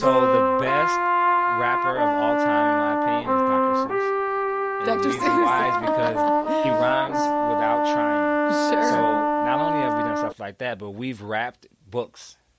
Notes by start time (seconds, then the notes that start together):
0.01 C4
0.65 F4
1.95 D4
3.26 C4
3.89 G4
5.18 F4
5.82 D#4
6.14 D4
6.44 D#4
7.09 D4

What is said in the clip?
So the best rapper of all time, in my opinion, is Dr. Seuss. And Dr. the reason Seuss. why is because he rhymes without trying. sure. So not only have we done stuff like that, but we've rapped books.